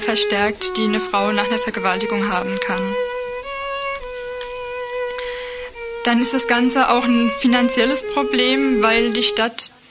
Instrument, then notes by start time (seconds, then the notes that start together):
violin
0.00 G#4
0.60 F#4
1.12 B4
1.72 A#4
2.29 B4
3.42 C#5
3.99 B4
5.73 A#4
6.85 C#5
7.47 C5
8.01 G#4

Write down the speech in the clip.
verstärkt, die eine Frau nach einer Vergewaltigung haben kann. Dann ist das Ganze auch ein finanzielles Problem, weil die Stadt